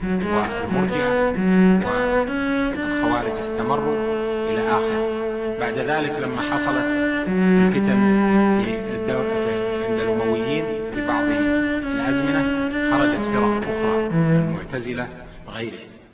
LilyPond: \new Staff \with { instrumentName = "cello" } { \time 4/4 \tempo 4 = 132 fis8 gis8 ais8 fis8 b4 fis4 | b4 cis'4 d'4 a4~ | a1~ | a2 d'2 |
fis4 g2 a4~ | a1 | d'2 cis'2 | d'4 gis4 a4 e4 | }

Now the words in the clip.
والمرجعة والخوارج استمروا إلى آخر بعد ذلك لما حصلت الفتن في, عند الأمويين في بعض الأزمنة خرجت فرق أخرى من المعتزلة وغيره